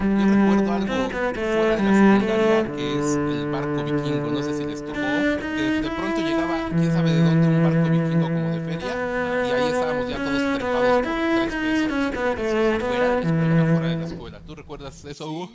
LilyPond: \new Staff \with { instrumentName = "cello" } { \time 4/4 \tempo 4 = 136 g2 c'8 b8 a4 | g4 a4 d2~ | d2.~ d16 d'8.~ | d'16 dis'4 e'2 e8.~ |
e1 | b2. cis'4 | b4 e'4 dis'4 cis'8 b8 | a4 b4 e2 | }